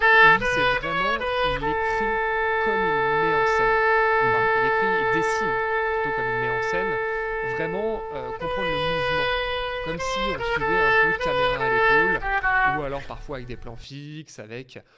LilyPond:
\new Staff \with { instrumentName = "oboe" } { \time 4/4 \tempo 4 = 150 a'4 b'4 cis''4 b'4 | a'1~ | a'1~ | a'1~ |
a'1~ | a'4 b'2.~ | b'4 c''4 ais'8 a'4. | b'4 a'4. g'8 fis'4 | }